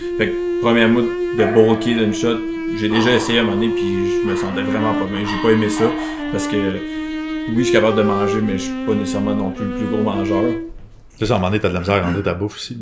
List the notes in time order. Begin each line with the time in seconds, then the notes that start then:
0.00 F4
1.69 E4
3.36 F4
4.50 C4
4.78 D4
5.05 D#4
6.17 D4
6.74 D#4
7.55 F4
7.88 G4
8.41 C4
9.56 B3
10.13 E4